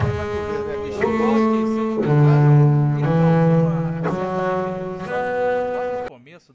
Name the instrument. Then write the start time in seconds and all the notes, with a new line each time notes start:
double bass
0.00 G#3
1.03 A3
2.05 D3
3.04 E3
4.09 F#3
5.06 B3